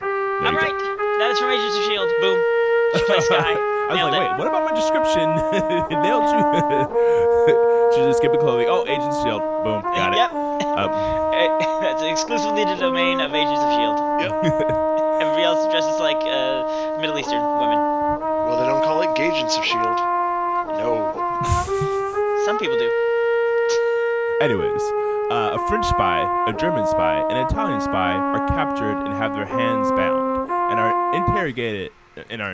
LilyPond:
\new Staff \with { instrumentName = "trombone" } { \time 4/4 \tempo 4 = 61 g'4 gis'4 ais'4. gis'8 | fis'8 dis'4. d'4 ais4~ | ais4 d'8 dis'8 f'8 d'8 dis'4~ | dis'8 d'8 c'8 d'4 dis'4.~ |
dis'4. d'4 dis'4. | f'4 dis'8 f'8 g'8 gis'8 ais'4~ | ais'4 gis'4 f'4 dis'4 | cis'2 c'4 f'4 | }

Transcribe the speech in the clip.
There I'm you go. right. That is from Agents of S.H.I.E.L.D. Boom. She plays Skye. I was Nailed like, it. wait, what about my description? Nailed you. She's in skimpy clothing. Oh, Agents of Shield. Boom, got it. Yep. Um, Eh, That's exclusively the domain of Agents of S.H.I.E.L.D. Yep. Everybody else dresses like uh, Middle Eastern women. Well, they don't call it Gagents of S.H.I.E.L.D. No. Some people do. Anyways, uh, a French spy, a German spy, and an Italian spy are captured and have their hands bound and are interrogated and are